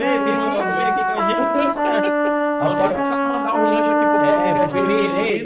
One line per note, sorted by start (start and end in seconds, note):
0.00 0.59 C#4
0.59 1.18 F#4
1.18 1.76 E4
1.76 2.94 D4
2.94 3.52 C#4
3.52 4.70 D4
4.70 5.29 C#4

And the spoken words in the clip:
ei, vem aqui link. aqui com a gente. Vamos Rapaz, começar a mandar os lanches aqui pro É, podcast. do burgueria, ei, menino.